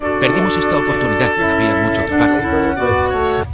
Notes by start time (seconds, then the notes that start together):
0.00 D4 F#4 A4 D5
1.36 C#4 E4 E5
2.08 D4 F#5
2.40 C#4 E4
2.76 B3 F#4 D5
3.09 A3 C#5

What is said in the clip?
Perdimos esta oportunidad, había mucho trabajo.